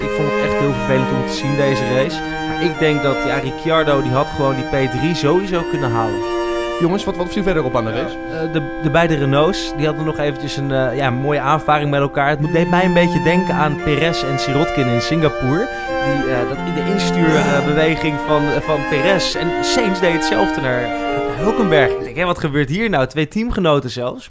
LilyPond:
<<
  \new Staff \with { instrumentName = "violin" } { \time 4/4 \tempo 4 = 87 dis''2 gis''4 g''4 | f''4 g''2. | ais''2 g''2~ | g''1~ |
g''2 a''2 | f''2 g''2 | f''2~ f''8 g''8 gis''4 | f''4 g''4 f''4 dis''4 | }
  \new Staff \with { instrumentName = "violin" } { \time 4/4 c''4 ais'4 c''4 ais'4~ | ais'1~ | ais'4 d''4 c''2~ | c''1~ |
c''1 | d''2. c''8 g'8 | a'2 ais'4 c''4 | ais'2~ ais'8 gis'8 g'4 | }
  \new Staff \with { instrumentName = "viola" } { \time 4/4 gis'4 dis'2. | d'4 dis'2. | f'2 e'2~ | e'1~ |
e'2 f'2~ | f'2. e'4 | c'2 d'4 dis'4 | f'4 dis'4 d'4 dis'8 g'8 | }
  \new Staff \with { instrumentName = "cello" } { \time 4/4 gis4 g4 gis4 dis4 | ais4 dis2 dis'4 | d'4 ais4 c'2~ | c'1~ |
c'2 f2 | ais2. c'4 | f2 ais4 c'4 | d'4 dis'4 ais4 c'8 ais8 | }
>>